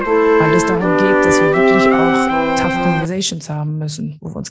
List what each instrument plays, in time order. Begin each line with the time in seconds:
0.00 bassoon A3, clarinet E4, viola A4, trumpet C5
0.79 bassoon B3, clarinet D4, viola G4, trumpet D5
1.50 clarinet C4, bassoon C4, trumpet E5
1.91 trumpet F#5
2.27 bassoon E3, viola C5, trumpet G5
2.73 bassoon F3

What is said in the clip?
weil es darum geht, dass wir wirklich auch tough Conversations haben müssen, wo wir uns